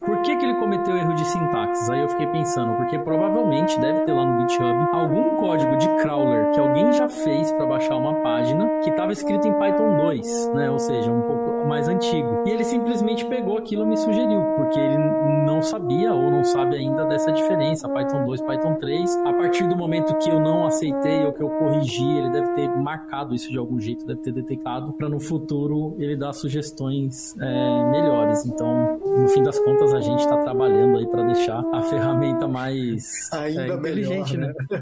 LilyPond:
\new Staff \with { instrumentName = "horn" } { \time 4/4 \tempo 4 = 59 f'2. dis'4 | f'4 dis'4 d'4 dis'4~ | dis'4 d'4 ais2~ | ais4. dis'2 f'8~ |
f'8 dis'4 cis'8 dis'8 f'4 dis'8~ | dis'8 cis'8 dis'8 f'4 dis'4.~ | dis'2. d'4 | dis'8 g'8 gis'8 d'8 g'8 f'8 e'4 | }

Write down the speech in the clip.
Por que que ele cometeu erro de sintaxe? Aí eu fiquei pensando, porque provavelmente deve ter lá no GitHub algum código de crawler que alguém já fez para baixar uma página que estava escrito em Python 2, né? Ou seja, um pouco mais antigo. E ele simplesmente pegou pegou aquilo e me sugeriu, porque ele não sabia ou não sabe ainda dessa diferença, Python 2, Python 3. A partir do momento que eu não aceitei ou que eu corrigi, ele deve ter marcado isso de algum jeito, deve ter detectado, para no futuro ele dar sugestões é, melhores. Então, no fim das contas, a gente está trabalhando aí para deixar a ferramenta mais ainda é, inteligente, melhor, né?